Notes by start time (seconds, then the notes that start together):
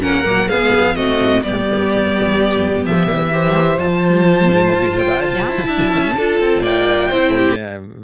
0.00 A#3 C#4 A#4 F#5
0.24 F#3 A#3
0.48 B3 G#4 F5
0.62 G#3
0.73 B3
0.94 A3 C4 F#4 D#5
1.42 G3 B3 G4 D5
2.84 F3 E5
3.09 E3
3.31 G4 C5
3.77 F3 F4 A5
4.73 F4
4.98 G5
5.21 A5
5.46 E4
5.64 D4 E4 E5
5.91 C#4
6.16 D4 F4 A4
6.40 C4
6.62 A#3 D5 G5
7.09 C4 E4 C5
7.36 G4